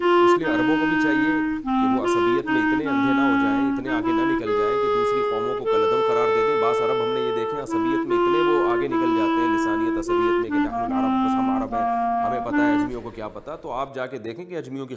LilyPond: \new Staff \with { instrumentName = "clarinet" } { \time 4/4 \tempo 4 = 149 f'4 dis'2. | c'4 f'4 dis'4 cis'4~ | cis'4. dis'8 e'4 gis'4~ | gis'2 a'2~ |
a'2. e'4 | f'2 e'2~ | e'4 f'4 d'8 ais8 c'4~ | c'4 ais2 d'4 | }